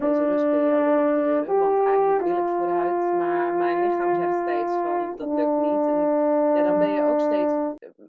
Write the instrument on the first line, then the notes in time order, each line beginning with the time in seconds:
horn
0.00 D4
1.46 G4
2.20 F4
5.20 D4